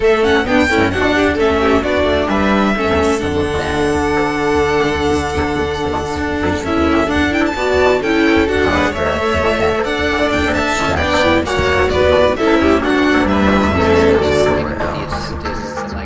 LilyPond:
<<
  \new Staff \with { instrumentName = "violin" } { \time 4/4 \tempo 4 = 131 e''8 fis''8 g''4 fis''4 e''4 | d''4 e''2 fis''4~ | fis''1~ | fis''2~ fis''8 e''4 fis''8 |
g''16 a''4~ a''16 g''4 fis''4 e''8~ | e''4. fis''4 g''8 a''4 | g''4 fis''4 d''4 e''4 | fis''4 e''2 d''4 | }
  \new Staff \with { instrumentName = "violin" } { \time 4/4 a'4 d'8 e'8 fis'8 g'8 a'8 g'8 | fis'4 b'4 a'2~ | a'1~ | a'1~ |
a'8 d''4 a'4. b'8 cis''8~ | cis''4. d''4. e''4 | d''4 cis''4 b'4 a'8 g'8 | fis'4 b'4 a'2 | }
  \new Staff \with { instrumentName = "viola" } { \time 4/4 a8 cis'8 b8 a8 d'4 cis'4 | d'2 cis'4 d'4~ | d'1~ | d'2~ d'8 e'4 d'8 |
e'8 fis'4 e'4 fis'8 gis'8 a'8~ | a'1 | d'8 e'8 fis'2 e'4 | d'2 cis'4 fis'4 | }
  \new Staff \with { instrumentName = "cello" } { \time 4/4 a4 b8 cis'8 d'4 a4 | b8 a8 g4 a4 d4~ | d1~ | d4. d'4 cis'4 d'8~ |
d'8 b4 cis'4 d'4 a8~ | a4. d'2 cis'8 | b4 ais4 b4 cis'4 | d'4 g4 a4 d4 | }
>>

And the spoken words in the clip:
and sound, and some of that is taking place visually. However, I think that the abstraction is happening primarily somewhere else.